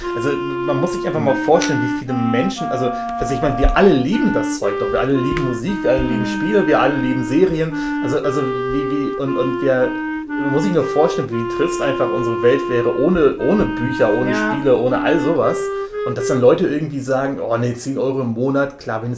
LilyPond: \new Staff \with { instrumentName = "clarinet" } { \time 4/4 \tempo 4 = 117 f'2~ f'8 dis'8 d'4 | c'4 ais2. | d'4 g'4 f'4 dis'4~ | dis'2. d'4 |
g'2 f'4 dis'4 | d'4 g'4 f'2~ | f'2 dis'2~ | dis'4 d'4 g'4 gis'8 g'8 | }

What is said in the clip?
Also man muss sich einfach mal vorstellen, wie viele Menschen, also, also ich meine, wir alle lieben das Zeug doch, wir alle lieben Musik, wir alle lieben Spiele, wir alle lieben Serien, also, also wie, wie, und, und wir, man muss sich nur vorstellen, wie trist einfach unsere Welt wäre ohne, ohne Bücher, ohne Ja. Spiele, ohne all sowas. Und dass dann Leute irgendwie sagen, oh nee, 10 Euro im Monat, klar, wenn du